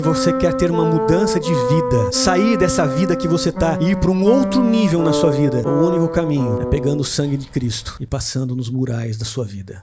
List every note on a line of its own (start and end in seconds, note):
0.00 0.70 C4
0.70 1.41 A3
1.41 2.11 B3
2.11 3.52 C4
3.54 4.23 F#3
4.23 4.93 G3
4.95 5.63 D3
5.63 6.33 E3
6.34 7.04 B2